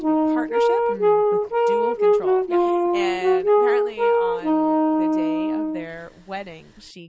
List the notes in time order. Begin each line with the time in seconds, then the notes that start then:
0.00 D#4
0.49 A#4
0.97 G#4
1.50 A#4
1.97 G#4
2.20 F#4
2.45 F4
3.19 F#4
3.42 G#4
3.96 A#4
4.40 D#4